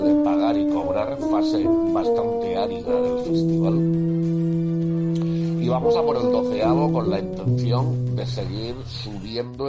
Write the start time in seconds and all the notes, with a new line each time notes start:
0.00 D4
0.79 C#4
1.21 D#4
1.63 E4
2.02 A#3
2.86 B3
3.25 E3
5.81 A#3
6.20 B3
6.61 E3
7.04 F#3
7.44 B2